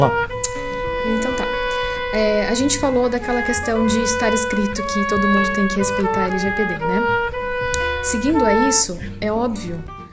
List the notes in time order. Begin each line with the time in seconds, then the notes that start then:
0.00 A#4
0.29 B4
3.20 G#4
3.74 B4
4.76 C#5
5.78 B4
6.02 A4
6.28 G#4
6.79 A#4
7.32 B4
8.33 A4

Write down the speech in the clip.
lá. Então tá. É, a gente falou daquela questão de estar escrito que todo mundo tem que respeitar a LGPD, né? Seguindo a isso, é óbvio,